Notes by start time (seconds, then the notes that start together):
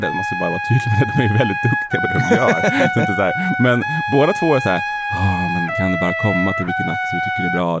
0.00 G#5
1.90 F#5
3.80 G#5
5.68 E5
6.67 F#5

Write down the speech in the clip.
det, man ska bara vara tydlig med det, de är väldigt duktiga på det de gör. så inte så här. Men båda två är så här, "Ah, men kan du bara komma till vilken aktie du tycker är bra?